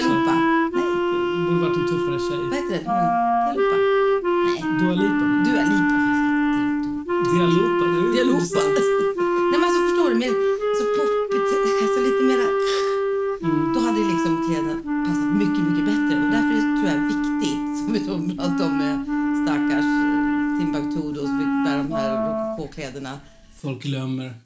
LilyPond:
\new Staff \with { instrumentName = "clarinet" } { \time 4/4 \tempo 4 = 85 e'4 f'2. | ais4 g'4 f'8 dis'8 d'4~ | d'2 f'2 | g'4 f'4. g'8 gis'4 |
g'2. e'4~ | e'4 d'2.~ | d'2 cis'4 d'4~ | d'2 cis'4 a4 | }